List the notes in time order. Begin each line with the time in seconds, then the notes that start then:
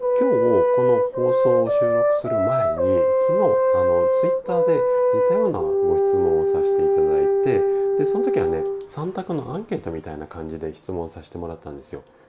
0.00 B4
1.13 C5
1.66 D5
2.24 E5
2.77 C5
4.44 B4
5.57 G4